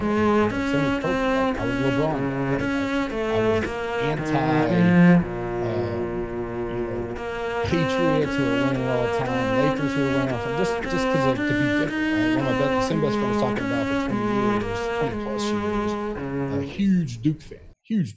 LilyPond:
\new Staff \with { instrumentName = "cello" } { \time 4/4 \tempo 4 = 115 gis4 cis'4 c'4 cis'4 | cis4 cis'4 a4 ais4 | dis4 f4 ais,2~ | ais,4.~ ais,16 ais4 c'4 cis'16~ |
cis'8. ais4 c'4 cis'4 ais16~ | ais8. c'4 d'4 dis'4 c'16~ | c'8. gis4~ gis16 cis'4 gis4 | ais4 gis2 cis4 | }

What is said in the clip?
or hate Brooks. Same with Kobe. Like I was a LeBron guy, right? I I was anti, um, you know, Patriots who are winning it all the time, Lakers who are winning all the time, just just because to be different, right? One of my best, the same best friends talking about for 20 years, 20 plus years, a huge Duke fan, huge